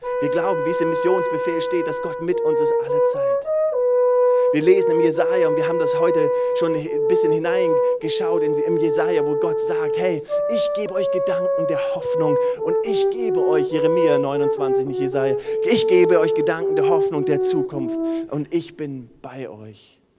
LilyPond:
\new Staff \with { instrumentName = "horn" } { \time 4/4 \tempo 4 = 105 b'1 | ais'4 b'8 cis''8 dis''8 b'4. | ais'4 b'2. | a'4 b'4 a'2~ |
a'2 d''4 cis''4~ | cis''4 b'4 a'8 g'8 fis'4 | b'4 a'8 g'8 fis'8 gis'8 a'4~ | a'4 g'4 fis'4 e'4 | }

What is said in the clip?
Wir glauben, wie es im Missionsbefehl steht, dass Gott mit uns ist alle Zeit. Wir lesen im Jesaja und wir haben das heute schon ein bisschen hineingeschaut in, im Jesaja, wo Gott sagt: Hey, ich gebe euch Gedanken der Hoffnung und ich gebe euch, Jeremia 29, nicht Jesaja, ich gebe euch Gedanken der Hoffnung der Zukunft und ich bin bei euch.